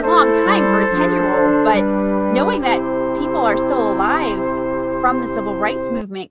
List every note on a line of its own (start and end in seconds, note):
0.00 0.43 A3
0.00 0.89 E4
0.00 1.76 A4
0.00 1.73 C5
0.44 0.87 G3
0.89 1.29 F3
0.89 2.59 D4
1.29 1.72 D3
1.72 2.58 G3
1.72 6.01 G4
1.72 2.59 B4
2.59 6.01 C3
2.59 6.01 E4
2.59 6.01 C5